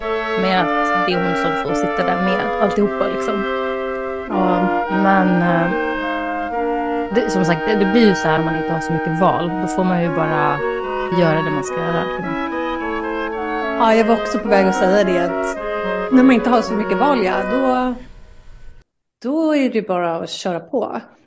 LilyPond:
<<
  \new Staff \with { instrumentName = "flute" } { \time 4/4 \tempo 4 = 108 e''4 f''4 g''4 f''4~ | f''4 e''2~ e''8. f''16~ | f''8. g''2 f''4~ f''16~ | f''8. g''2.~ g''16~ |
g''4 fis''4 gis''4 ais''4~ | ais''4 gis''2. | fis''8 e''8 dis''4 fis''4 e''4 | dis''4 cis''2 dis''4 | }
  \new Staff \with { instrumentName = "oboe" } { \time 4/4 cis''4 d''4 e''4 d''4~ | d''4 c''2~ c''8. ais'16~ | ais'4.~ ais'16 c''2 ais'16~ | ais'1~ |
ais'2 cis''4. b'8 | cis''4 dis''4 e''8 dis''8 cis''8 c''8 | cis''4 c''4 ais'4 gis'8 ais'8 | c''4 cis''8 b'8 ais'4 b'4 | }
  \new Staff \with { instrumentName = "clarinet" } { \time 4/4 a'2 ais'4 a'4 | gis'4 g'2~ g'8. f'16~ | f'8. dis'2. d'16~ | d'8. dis'2.~ dis'16~ |
dis'2 f'4 fis'4~ | fis'2 e'2 | dis'8 cis'8 gis'4 cis'8 dis'8 f'8 fis'8 | gis'2 fis'2 | }
  \new Staff \with { instrumentName = "bassoon" } { \time 4/4 a4 d'4 cis'4 d'8 c'8 | b4 c'2~ c'8. d'16~ | d'8. dis'8 d'8 c'8 ais8 gis4 ais16~ | ais8. dis2.~ dis16~ |
dis4 dis'4 cis'8 b8 ais8 gis8 | fis4 b4 cis'8 b8 a4~ | a4 gis4 ais8 c'8 cis'4 | gis8 fis8 e8 cis8 fis4 b,4 | }
>>